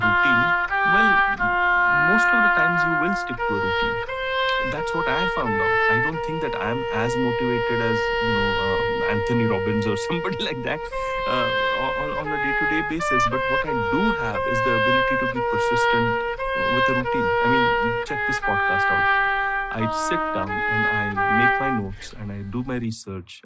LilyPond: \new Staff \with { instrumentName = "oboe" } { \time 4/4 \tempo 4 = 88 f'4 g'4 f'2~ | f'4 ais'4 c''4 ais'4 | a'4 ais'2.~ | ais'1 |
c''2 gis'4 d''8 c''8 | ais'4 c''4. ais'4. | c''4 ais'4. gis'8 g'4~ | g'4 dis'4 gis'4 g'4 | }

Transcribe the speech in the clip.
routine well, most of the times you will stick to a routine. That's what I found out. I don't think that I'm as motivated as you know um, Anthony Robbins or somebody like that uh, on on a day to day basis. But what I do have is the ability to be persistent uh, with a routine. I mean, check this podcast out. I sit down and I make my notes and I do my research,